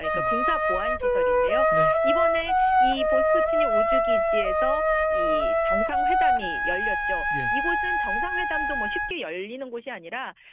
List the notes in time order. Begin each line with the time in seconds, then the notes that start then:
0.01 D#5
1.00 B4
1.48 D#5
1.93 E5
2.46 F#5
2.96 D#5
3.45 E5
4.43 D#5
5.39 E5
5.89 F#5
6.40 G#5